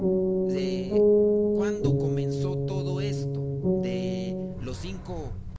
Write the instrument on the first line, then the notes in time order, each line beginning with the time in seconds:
tuba
0.00 F#3
0.90 G#3
1.83 C#3
3.63 F#3